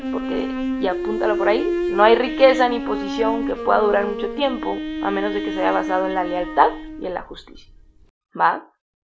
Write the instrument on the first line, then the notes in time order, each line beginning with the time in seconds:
viola
0.00 C4
0.89 F4
2.21 D#4
2.66 C#4
3.54 A#3
4.42 D#4